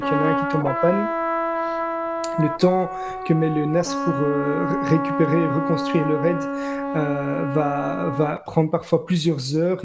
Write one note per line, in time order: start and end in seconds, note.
0.00 0.65 C#4
0.66 2.60 E4
2.60 3.84 F#4
3.84 8.36 C#4